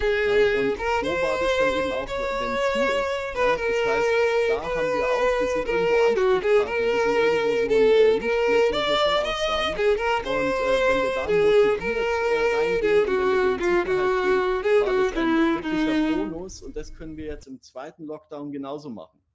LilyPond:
\new Staff \with { instrumentName = "violin" } { \time 4/4 \tempo 4 = 117 gis'4. ais'8 c''2 | cis''2~ cis''8 b'8 ais'4~ | ais'4 b'2 ais'4 | fis'8 gis'8 ais'2 a'4 |
ais'4 d''4 dis''4 gis'8 ais'8 | c''2 gis'4 ais'4~ | ais'4 gis'8 fis'4 f'8 fis'4~ | fis'8 gis'8 fis'8 e'4 dis'4. | }